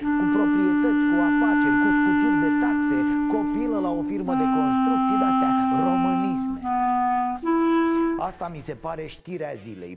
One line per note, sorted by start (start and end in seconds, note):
0.00 4.24 D4
4.24 6.58 C4
6.60 7.37 B3
7.42 8.20 E4